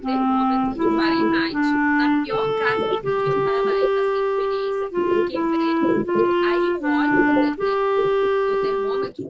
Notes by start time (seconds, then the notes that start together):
0.00 C4
0.75 E4
1.50 D4
2.26 A4
3.03 G4
4.91 F4
5.32 E4
6.04 F4
6.79 D4
7.57 G4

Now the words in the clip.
termômetro de Fahrenheit. Na pior casa que podia, estar ainda sem experiência, quebrei. Aí o óleo que tem dentro do termômetro